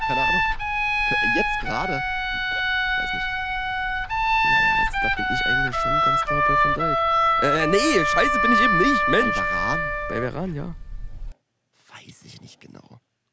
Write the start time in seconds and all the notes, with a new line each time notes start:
0.00 A5
0.59 G#5
1.64 F#5
4.09 A5
4.93 G5
5.16 F#5
5.71 E5
6.26 D5
6.78 E5
7.58 D5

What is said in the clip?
Keine Ahnung. Jetzt gerade? Weiß nicht. Naja, also da bin ich eigentlich schon ganz klar bei Van Dijk. Äh, nee, scheiße bin ich eben nicht, Bei Mensch. Varane? Bei Veran, ja. Weiß ich nicht genau.